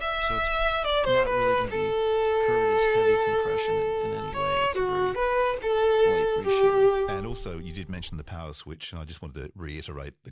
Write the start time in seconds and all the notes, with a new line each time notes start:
0.00 E5
0.84 D5
1.04 C5
1.25 B4
1.70 A4
4.33 C#5
4.75 F#4
5.15 B4
5.62 A4
6.43 G4